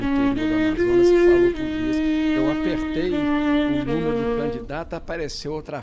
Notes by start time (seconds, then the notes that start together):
0.00 C#4
0.36 D#4
0.76 F4
1.54 D#4
3.10 D4
3.86 A#3